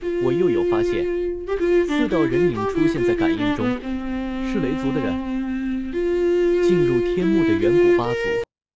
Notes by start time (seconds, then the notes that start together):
0.02 F4
1.47 G4
1.59 F4
1.88 D4
2.10 E4
2.31 F4
2.55 G4
2.75 E4
2.97 F4
3.17 E4
3.37 D4
3.58 B3
3.82 C4
5.93 F4
7.21 E4
7.60 F4
8.03 A#4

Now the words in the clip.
我又有发现，四道人影出现在感应中，是雷族的人。进入天幕的远古八族，